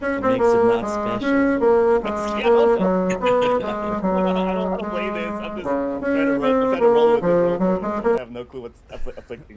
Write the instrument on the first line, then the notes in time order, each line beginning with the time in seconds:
bassoon
0.01 C#4
0.22 C4
0.38 A#3
0.81 G#3
1.20 C#4
1.60 A#3
2.03 G#3
2.42 A#3
2.78 F#3
3.19 B3
3.61 G#3
4.01 F#3
4.80 G#3
5.63 C#3
6.00 C#4
6.41 C4
6.78 A#3
7.21 F3
7.58 F#3
7.81 G#3
8.03 A#3